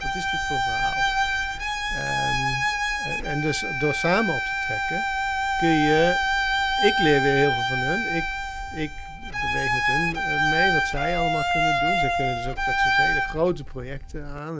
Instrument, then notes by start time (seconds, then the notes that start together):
violin
0.00 G5
1.59 G#5
3.24 G5
9.32 G#5
10.14 G5
10.96 F5
12.55 G5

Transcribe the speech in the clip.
Wat is dit voor verhaal? Ehm, eh, en dus door samen op te trekken kun je, ik leer weer heel veel van hun. Ik, ik beweeg met hun eh, mee wat zij allemaal kunnen doen. Zij kunnen dus ook dat soort hele grote projecten aan.